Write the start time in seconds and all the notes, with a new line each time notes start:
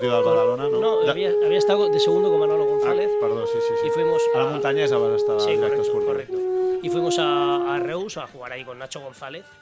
0.00 B4
0.60 A4
1.15 G#4
3.39 A#4
4.53 G#4
6.28 F#4
6.81 F4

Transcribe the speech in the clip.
con- Badalona, no? No, había, había estado de segundo con Manolo Ah, González. perdó, sí, sí, sí. Y fuimos a la a- muntanyesa vas estar de Sí, director correcto, correcto. Y fuimos a, Reus a jugar ahí con Nacho González.